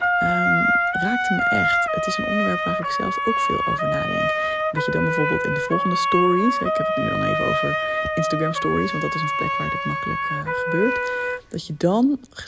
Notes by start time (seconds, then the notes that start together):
0.00 F5
0.92 F#5
1.39 F5
1.87 D#5
2.83 C#5
3.78 D#5
4.74 B4
5.69 C#5
6.65 D#5
8.55 C#5
10.45 B4